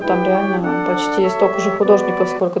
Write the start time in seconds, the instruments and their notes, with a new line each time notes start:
0.00 tuba E4, saxophone G4 B4, trumpet G5
0.30 saxophone C#5
0.60 tuba D4, saxophone A4 D5, trumpet F#5
1.20 tuba A3, saxophone C#5, trumpet E5
1.50 saxophone G4
1.81 tuba B3, saxophone F#4 B4, trumpet D5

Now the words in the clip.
там реально почти столько же художников, сколько